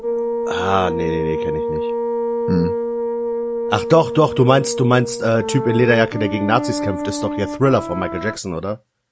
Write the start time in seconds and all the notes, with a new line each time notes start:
0.00 A#3
5.34 A3
6.10 D4
7.59 E4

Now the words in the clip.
Ah, nee, nee, nee, kenne ich nicht. Hm. Ach doch, doch, du meinst, du meinst äh, Typ in Lederjacke, der gegen Nazis kämpft, ist doch hier Thriller von Michael Jackson, oder?